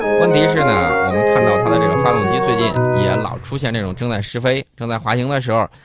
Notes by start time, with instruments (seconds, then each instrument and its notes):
0.00 tuba G#3, trombone D#4, horn C5, trumpet G#5
0.30 trumpet F#5
0.55 tuba C#4, trombone F4, horn G#4, trumpet F5
0.84 trombone F#4, horn A#4
1.08 tuba G#3, trombone G#4, horn C5, trumpet D#5
1.40 tuba F#3
1.65 tuba E3, horn C#5, trumpet C#5
1.92 tuba C#3, horn B4
2.19 tuba F#3, trombone F#4, horn A#4
2.59 trombone E4
2.71 tuba B2, trombone D#4, horn F#4, trumpet B4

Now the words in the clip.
问题是呢，我们看到它的这个发动机最近也老出现这种正在试飞、正在滑行的时候，